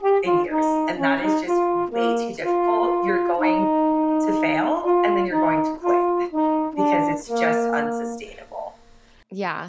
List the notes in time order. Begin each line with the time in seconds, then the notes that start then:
0.00 G4
0.22 F4
0.48 D#4
0.95 C#4
1.20 D#4
1.44 F4
1.88 A#3
2.40 F4
3.36 D#4
4.81 F4
5.29 D#4
5.80 F4
6.30 D#4
6.73 D4
7.26 A#3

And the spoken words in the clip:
in years. And that is just way too difficult. You're going to fail and then you're going to quit because it's just unsustainable. Yeah.